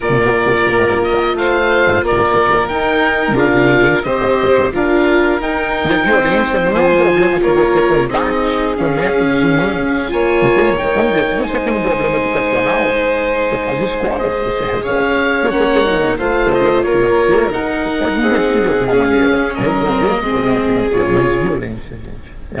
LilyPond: <<
  \new Staff \with { instrumentName = "oboe" } { \time 4/4 \tempo 4 = 89 d''4. dis''8 f''4 d''4 | g''4 f''4 dis''4 f''4 | g''2 gis''4 cis''4 | dis''4 f''2 gis''4 |
g''4 gis''2.~ | gis''4 dis''4 f''4 fis''4 | f''8 dis''8 cis''4 fis''2 | f''4 dis''2 cis''4 | }
  \new Staff \with { instrumentName = "violin" } { \time 4/4 ais'2 c''4 ais'4~ | ais'2 c''4 ais'4~ | ais'4 c''2 ais'4 | gis'2. cis''4~ |
cis''4 c''2.~ | c''2 cis''2 | c''4 ais'2 gis'4~ | gis'4 ais'4 gis'2 | }
  \new Staff \with { instrumentName = "viola" } { \time 4/4 f'1 | dis'4 f'4 g'4 f'4 | dis'2 f'2 | dis'4 cis'2 f'4 |
dis'1~ | dis'4 gis'2 cis'8 dis'8 | f'2 dis'2 | cis'4. c'16 ais16 c'4 f'4 | }
  \new Staff \with { instrumentName = "bassoon" } { \time 4/4 ais,4 ais4 a4 ais4 | dis'4 d'4 c'4 d'4 | dis'4 c'4 f4 ais4 | c'4 cis'2 ais4 |
dis4 gis2.~ | gis2 cis'4 ais4 | a4 ais4 dis'4 c'4 | cis'4 fis4 gis4 cis4 | }
>>